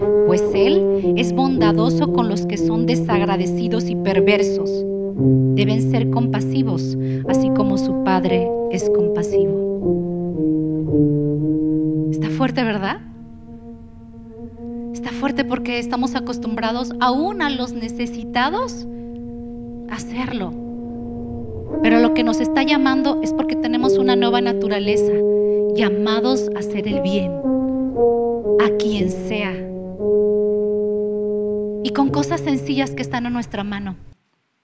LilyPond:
\new Staff \with { instrumentName = "tuba" } { \time 4/4 \tempo 4 = 58 gis8 g8 f8 e8 f8 e8 f4 | g4 c2 c'4 | ais8 gis8 g8 f8 dis8 d8 dis4 | ais1~ |
ais1~ | ais4 dis'2 g4 | gis2 cis'8 c'8 ais8 gis8 | fis4 gis2 cis4 | }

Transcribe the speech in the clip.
pues Él es bondadoso con los que son desagradecidos y perversos. Deben ser compasivos, así como su Padre es compasivo. Está fuerte, ¿verdad? Está fuerte porque estamos acostumbrados aún a los necesitados a hacerlo. Pero lo que nos está llamando es porque tenemos una nueva naturaleza, llamados a hacer el bien, a quien sea. Y con cosas sencillas que están en nuestra mano,